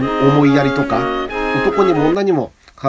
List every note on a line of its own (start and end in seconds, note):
0.00 0.42 C4
0.00 0.44 D#4
0.00 0.86 G#4
0.00 0.42 D#5
0.42 1.27 C#4
0.42 0.87 C#4
0.42 0.85 F5
0.87 1.30 A#3
0.87 1.28 F#4
0.87 1.29 D#5
1.28 1.73 C4
1.28 1.73 D#4
1.28 2.14 G#4
1.28 1.71 G#5
1.71 1.92 C#4
1.71 1.95 C#4
1.71 1.93 E5
1.92 2.15 B3
1.92 2.13 D#4
1.92 2.14 D#5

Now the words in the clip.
思いやりとか、男にも女にも